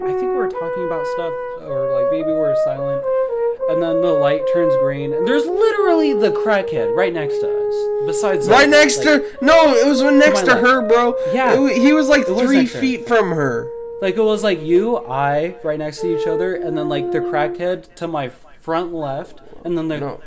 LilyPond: \new Staff \with { instrumentName = "horn" } { \time 4/4 \tempo 4 = 109 fis'4 b'2 cis''4 | dis''4 cis''8 c''8 ais'8 c''8 cis''4 | c''4 ais'4 gis'2 | ais'4 gis'2.~ |
gis'4 cis''4 c''4 ais'8 dis''8 | c''2. ais'4~ | ais'1~ | ais'4 a'4 f'2 | }